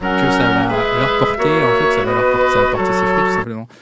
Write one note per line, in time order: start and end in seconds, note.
0.00 0.67 F#3
0.00 0.70 C#4
0.00 0.68 A#4
0.00 0.71 F#5
0.68 1.37 G#3
0.68 1.36 G#4
0.68 1.37 B4
0.68 2.05 E5
1.36 2.04 A#3
1.36 3.43 F#4
1.36 2.06 C#5
2.04 2.73 B3
2.04 2.76 B4
2.04 2.74 D#5
2.74 3.44 F#3
2.74 3.44 A4
2.74 3.43 C#5